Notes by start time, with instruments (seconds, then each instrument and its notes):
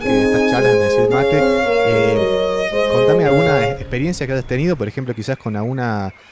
0.00 tuba C4, horn D#4 G#4, violin G#5
0.55 tuba G#3, horn G#4 C5
1.09 tuba C#4, horn C#5, violin F5
1.38 tuba C4
1.63 tuba A#3, horn A#4
1.91 tuba G#3
2.15 tuba F#3, violin D#5
2.70 tuba G#3, horn G#4 C5
3.24 tuba C#3, horn C#5, violin F5